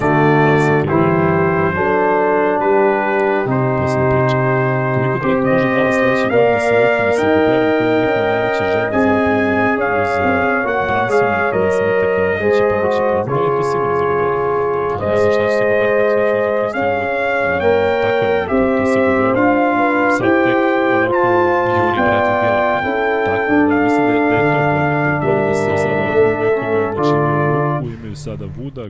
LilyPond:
<<
  \new Staff \with { instrumentName = "trumpet" } { \time 4/4 \tempo 4 = 69 d''4 c''2 b'4 | c''2~ c''16 dis''4 f''8.~ | f''16 g''2 gis''4 f''8.~ | f''16 fis''8 f''8 dis''2 cis''8.~ |
cis''4~ cis''16 dis''2 f''8.~ | f''16 g''4 e''4 f''4 g''8.~ | g''16 a''4 g''2 f''8.~ | f''4 e''2 d''4 | }
  \new Staff \with { instrumentName = "horn" } { \time 4/4 fis'4 g'4 a'4 g'4~ | g'2 c''4~ c''16 d''8.~ | d''16 dis''2. cis''8.~ | cis''2~ cis''16 c''4 gis'8.~ |
gis'4~ gis'16 c''2 cis''8.~ | cis''4~ cis''16 c''4. b'8 c''8.~ | c''4~ c''16 d''4 a'4.~ a'16~ | a'4 ais'4 a'2 | }
  \new Staff \with { instrumentName = "trombone" } { \time 4/4 a4 e'4 d'2 | dis'2 g'4~ g'16 ais'8.~ | ais'2~ ais'16 gis'4.~ gis'16~ | gis'16 fis'8 gis'8 ais'4 gis'8 fis'8 f'8.~ |
f'4~ f'16 gis'2~ gis'8.~ | gis'16 ais'4 g'4 f'4 g'8.~ | g'16 f'2 e'8. d'4~ | d'2~ d'8 cis'8 f'4 | }
  \new Staff \with { instrumentName = "tuba" } { \time 4/4 d4 e4 fis4 g4 | c2 c'4~ c'16 ais8.~ | ais16 dis'4 cis'4 c'4 cis'8 c'16~ | c'16 ais8 gis8 fis4 gis4 cis8.~ |
cis4~ cis16 gis2 cis'8.~ | cis'16 ais4 c'4 d'4 e'8.~ | e'16 f'4 b4 cis'8. d'4 | d4 g4 a4 d4 | }
>>